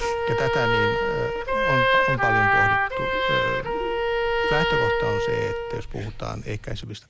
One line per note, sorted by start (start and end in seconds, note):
0.00 1.45 A#4
1.47 2.18 C5
2.18 2.90 G4
2.90 3.62 C5
3.64 5.81 A#4